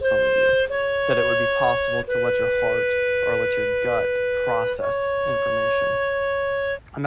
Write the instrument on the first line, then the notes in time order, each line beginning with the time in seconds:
clarinet
0.00 C5
0.68 C#5
2.07 B4
4.78 C#5